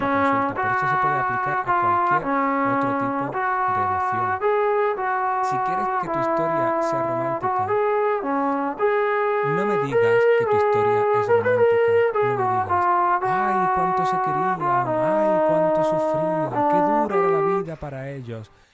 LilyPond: \new Staff \with { instrumentName = "trombone" } { \time 4/4 \tempo 4 = 109 cis'4 fis'2 f'4 | cis'2 fis'2 | gis'4 fis'2 e'4~ | e'4. fis'8 gis'4 cis'4 |
gis'2 ais'4 gis'4~ | gis'8 ais'16 b'16 ais'4 gis'8 fis'8 f'4 | fis'2~ fis'8 f'8 dis'4~ | dis'2 d'4 g'4 | }